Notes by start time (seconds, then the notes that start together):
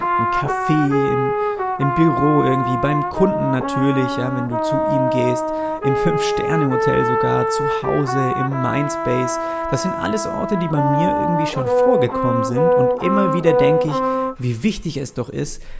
0.00 F4
0.47 F#4
0.91 G#4
1.58 F#4
1.80 F4
3.14 D#4
3.61 C#4
4.50 D#4
5.81 G#4
6.70 A4
7.82 G4
8.06 F#4
8.51 E4
10.74 D4
11.53 C4
11.63 B3
12.11 C4
12.52 B3
13.02 C4
13.42 B3
13.90 C4